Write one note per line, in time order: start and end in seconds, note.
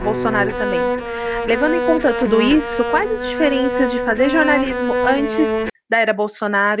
0.00 0.50 B2
0.51 0.99 B3
0.99 1.49 A#3
1.50 2.01 B3
2.01 2.25 A#3
2.25 2.50 G#3
2.53 3.03 A#3
3.03 4.16 B3
4.16 4.67 C4
4.68 5.16 B3
5.16 5.66 A3